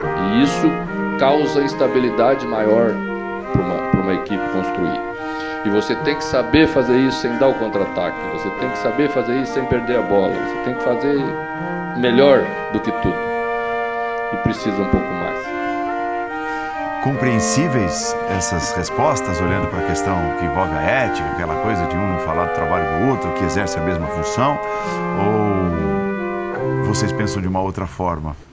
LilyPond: <<
  \new Staff \with { instrumentName = "flute" } { \time 4/4 \tempo 4 = 70 dis''4 ais'4 c''4 ais'4 | dis''4 f''4 g''2~ | g''2 f''2~ | f''4 g''2 f''4~ |
f''4 dis''4 f''4 g''4 | f''2 dis''4 f''4 | g''4 f''8 dis''8 f''4 dis''8 d''8 | dis''4 d''2 c''4 | }
  \new Staff \with { instrumentName = "trumpet" } { \time 4/4 g'8 gis'8 ais'8 g'8 gis'4 ais'4 | c''4 ais'2.~ | ais'4 c''2 ais'4~ | ais'2 dis''4 d''4~ |
d''4 c''4. ais'4 dis''8~ | dis''4 d''4 c''4 ais'4~ | ais'4 c''4 d''4 c''8 b'8 | c''2 b'4 g'4 | }
  \new Staff \with { instrumentName = "saxophone" } { \time 4/4 ais4 dis'2~ dis'8 f'8 | g'4 f'4 dis'2~ | dis'2. d'8 dis'8 | f'8 d'8 dis'4 ais'2~ |
ais'4 g'4 f'4 dis'8 d'8 | c''4 ais'4 g'8 gis'8 g'8 f'8 | dis'8 f'8 g'4 gis'8 g'4. | gis'2 g'8 f'8 e'4 | }
  \new Staff \with { instrumentName = "double bass" } { \time 4/4 dis8 f8 g8 dis8 gis4 g4 | c'4 d'4 dis'4 dis4 | dis'8 d'8 c'8 ais8 gis4 ais8 c'8 | d'8 ais8 dis8 f8 g8 gis8 ais4~ |
ais4 c'4 d'4 dis'4 | a4 ais4 c'4 d'4 | dis'8 d'8 c'4 b4 c'4 | gis4 f4 g4 c4 | }
>>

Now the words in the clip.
E isso causa instabilidade maior para uma, para uma equipe construir. E você tem que saber fazer isso sem dar o contra-ataque. Você tem que saber fazer isso sem perder a bola. Você tem que fazer melhor do que tudo. E precisa um pouco mais. Compreensíveis essas respostas, olhando para a questão que envolve a ética, aquela coisa de um não falar do trabalho do outro, que exerce a mesma função? Ou vocês pensam de uma outra forma?